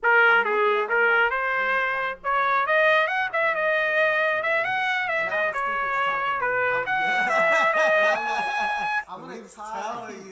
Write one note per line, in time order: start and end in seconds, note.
0.02 0.44 A#4
0.44 0.88 G#4
0.88 1.30 A#4
1.30 2.18 C5
2.23 2.66 C#5
2.66 3.07 D#5
3.07 3.29 F#5
3.32 3.54 E5
3.54 4.42 D#5
4.42 4.64 E5
4.64 5.08 F#5
5.08 5.30 E5
5.30 5.52 D#5
5.53 6.40 C#5
6.40 6.84 B4
6.85 7.29 F#5
7.29 7.73 E5
7.73 8.14 D#5
8.14 9.02 G#5